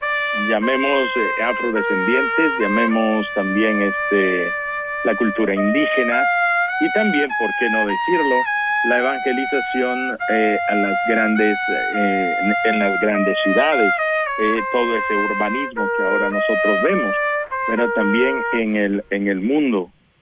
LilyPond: \new Staff \with { instrumentName = "trumpet" } { \time 4/4 \tempo 4 = 103 d''4 c''2 ais'4~ | ais'8 c''8 d''2.~ | d''4. dis''4 f''4 fis''8~ | fis''8 gis''4 ais''4 gis''4 fis''8~ |
fis''4. f''2 fis''8~ | fis''8 f''2 dis''4 f''8 | dis''8 cis''8 c''2 ais'4 | dis''4 d''4 c''8 ais'4. | }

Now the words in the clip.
Llamemos eh, afrodescendientes, llamemos también este la cultura indígena y también, por qué no decirlo, la evangelización eh, a las grandes eh, en, en, las grandes ciudades eh, todo ese urbanismo que ahora nosotros vemos, pero también en el en el mundo.